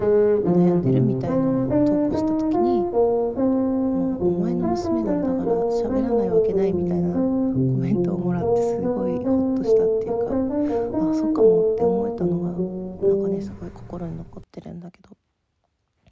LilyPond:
\new Staff \with { instrumentName = "tuba" } { \time 4/4 \tempo 4 = 143 gis4 f4 c4 c'4 | d'4 dis'4 f'4 ais4 | c'2 f4 f'8 e'8 | d'8 c'8 ais4 c'8 ais8 a8 g8 |
f4 c'4 c4 f4 | ais4 b4 c'4 a4 | ais8 c'8 d'8 ais8 dis'4 a4 | ais4 f4 fis4 g4 | }